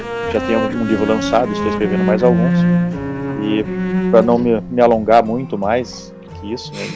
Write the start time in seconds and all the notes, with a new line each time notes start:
0.00 A#3
0.35 C4
0.73 C#4
1.44 G#3
1.83 F#3
2.21 F3
2.92 C#3
3.64 F#3